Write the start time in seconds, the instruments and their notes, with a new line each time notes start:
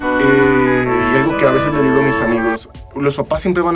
0.00 bassoon B2, clarinet D4, oboe F#4, flute B4
0.40 bassoon B3
0.64 oboe G#4
0.83 bassoon A3, clarinet E4, oboe A4, flute C#5
1.28 bassoon G#3, oboe B4, flute D5
1.70 bassoon A3, oboe A4, flute C#5
2.12 bassoon A2
2.36 oboe G4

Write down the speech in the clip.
eh, y algo que a veces le digo a mis amigos, los papás siempre van